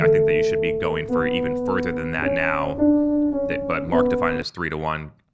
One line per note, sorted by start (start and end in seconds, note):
0.00 1.09 A3
1.09 2.20 B3
2.22 2.77 C#4
2.78 3.31 D4
3.31 3.87 C#4
3.91 4.42 B3